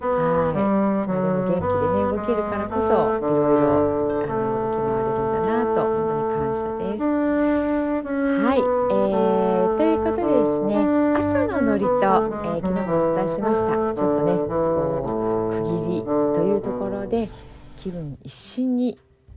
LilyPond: \new Staff \with { instrumentName = "bassoon" } { \time 4/4 \tempo 4 = 112 b4 g4 fis4 b4 | gis4 a4 d2 | a1~ | a4 d'2 cis'4 |
b4 a2 d4 | d'4. cis'8 b8 a8 gis8 fis8 | e4 a4 d4 e4 | a,2 d4 b,4 | }